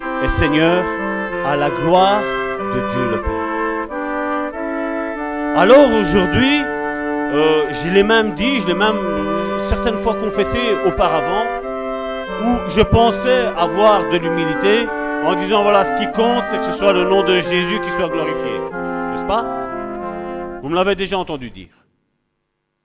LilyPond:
<<
  \new Staff \with { instrumentName = "flute" } { \time 4/4 \tempo 4 = 93 c''2. e''4 | d''4 c''4 d''4 e''4 | fis''1~ | fis''4 d''2. |
e''4 f''4 e''4 d''4~ | d''4 c''4 b'4 a'4 | f''4 dis''4 d''4 c''4~ | c''8 ais'8 gis'4 g'8 f'4. | }
  \new Staff \with { instrumentName = "oboe" } { \time 4/4 g'4 a'4. b'8 c''4 | b'4 a'4 g'4 a'4~ | a'1~ | a'4 b'2. |
c''4 d''4 c''2 | b'4 a'4 g'4 fis'4 | a'4 g'4 f'8 g'8 gis'8 g'8 | c'4 f'4 e'4 c'4 | }
  \new Staff \with { instrumentName = "clarinet" } { \time 4/4 e'2 f'4 g'4~ | g'8 f'8 e'4 d'4 e'4 | d'1~ | d'2 g'2~ |
g'2. a'4 | g'8 fis'8 e'4 d'2~ | d'8 c'8 ais8 c'8 d'8 e'8 f'4 | g'4 c'4 ais8 gis4. | }
  \new Staff \with { instrumentName = "bassoon" } { \time 4/4 c'8 b8 a8 g8 f8 e8 c4 | g4 a4 b4 cis'4 | d'2 d2~ | d4 g2. |
c'4 b4 c'4 fis4 | g4 a4 b8 c'8 d'4 | d4 g8 a8 ais4 f4 | e4 f4 c4 f,4 | }
>>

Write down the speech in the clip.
est Seigneur à la gloire de Dieu le Père. Alors aujourd'hui, euh, je l'ai même dit, je l'ai même euh, certaines fois confessé auparavant, où je pensais avoir de l'humilité en disant voilà, ce qui compte, c'est que ce soit le nom de Jésus qui soit glorifié. N'est-ce pas? Vous me l'avez déjà entendu dire.